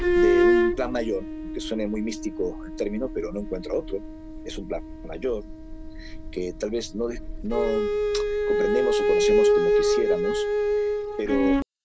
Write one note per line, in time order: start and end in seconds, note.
0.00 0.73 F4
0.73 7.48 D#4
7.50 11.25 G#4
11.27 11.62 C#4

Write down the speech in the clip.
de un plan mayor, aunque suene muy místico el término, pero no encuentra otro. Es un plan mayor que tal vez no, no comprendemos o conocemos como quisiéramos, pero